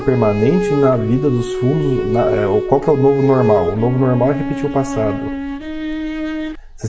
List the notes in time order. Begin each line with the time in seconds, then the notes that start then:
0.00 G#4
0.95 F#4
2.83 G#4
3.77 C#4
5.60 D#4